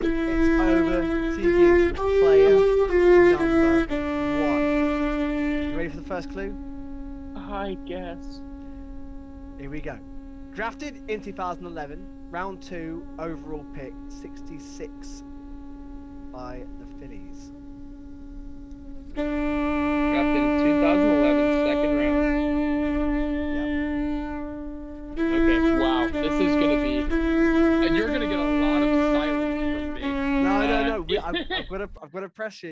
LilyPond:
\new Staff \with { instrumentName = "viola" } { \time 4/4 \tempo 4 = 62 e'4. f'8 g'4 f'8 e'8 | d'2 cis'2~ | cis'1~ | cis'1~ |
cis'2.~ cis'8. d'16~ | d'1~ | d'2 e'4 d'4 | e'4 d'2 cis'4 | }